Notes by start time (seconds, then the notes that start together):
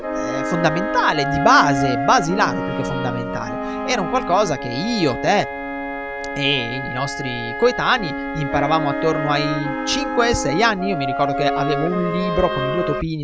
0.00 C4 D#4 G#4 D#5
1.13 C#4 F5
2.26 F#3 A#4 D#5
3.41 G#3 C4 G#4
4.52 C#3 C#4 F5
7.94 C#4
8.47 D#4 D#5
9.62 C4 G#5
10.76 C#4 F5
11.33 G#4 C#5
11.89 G#3 C5 D#5
12.46 F#4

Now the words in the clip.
eh, fondamentale, di base, basilare più che fondamentale. Era un qualcosa che io, te e i nostri coetanei imparavamo attorno ai 5-6 anni. Io mi ricordo che avevo un libro con i due topini,